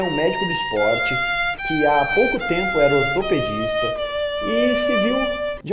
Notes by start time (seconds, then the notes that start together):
0.00 A#5
0.76 F5
1.58 G5
2.39 F5
3.21 D#5
3.97 D5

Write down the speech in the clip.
é um médico do esporte, que há pouco tempo era ortopedista e se viu de